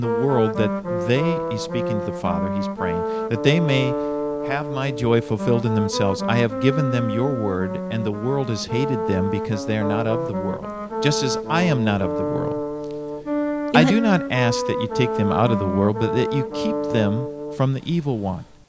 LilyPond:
\new Staff \with { instrumentName = "bassoon" } { \time 4/4 \tempo 4 = 109 ais8 a8 g8 f8 e4 f4 | g4 a4 d2~ | d4.~ d16 g8 a8 b8 g8 c'16~ | c'4.~ c'16 fis4 gis4 a16~ |
a4~ a16 cis8 d8 e8 fis8 gis8 a16~ | a8. a,4 d2~ d16 | d'4 cis'4 b4 a4 | g4 a4 d2 | }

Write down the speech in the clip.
the world, that they, he's speaking to the Father, he's praying, that they may have my joy fulfilled in themselves. I have given them your word, and the world has hated them because they are not of the world, just as I am not of the world. I do not ask that you take them out of the world, but that you keep them from the evil one.